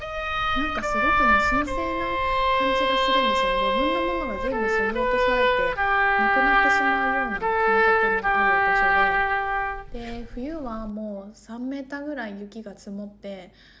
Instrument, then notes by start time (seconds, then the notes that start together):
oboe
0.00 D#5
0.81 D5
1.66 C5
4.51 A4
4.95 B4
5.76 G4
7.40 A4
8.22 G4